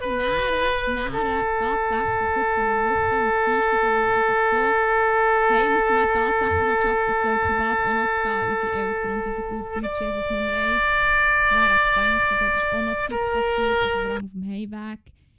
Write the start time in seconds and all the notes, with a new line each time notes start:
0.00 B4
1.13 A4
9.82 D5
13.10 A#4